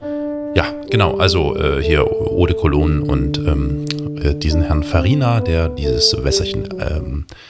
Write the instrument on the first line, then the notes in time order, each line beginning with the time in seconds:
tuba
0.01 D4
0.87 G3
1.81 A3
2.67 D3
4.50 D4
4.92 C4
5.36 B3
5.81 A3
6.27 G3
6.69 F#3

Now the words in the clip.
Ja, genau. Also äh, hier Eau de Cologne und ähm, äh, diesen Herrn Farina, der dieses Wässerchen ähm,